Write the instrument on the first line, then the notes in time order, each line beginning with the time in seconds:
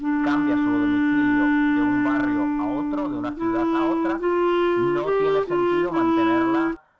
clarinet
0.00 D4
3.36 E4
4.19 F4
5.03 G4
5.47 F4
5.89 E4